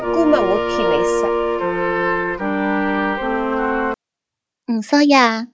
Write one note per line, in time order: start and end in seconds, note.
0.00 0.81 A#2
0.00 2.38 F4
0.00 1.58 A#4
0.00 1.59 D5
0.81 1.60 A#3
1.58 2.38 F3
1.58 2.37 A4
1.58 2.38 C5
2.38 3.17 G3
2.38 3.18 D4
2.38 3.56 G4
2.38 3.16 A#4
3.16 3.94 A3
3.16 3.94 C4
3.16 3.94 C5
3.56 3.94 F#4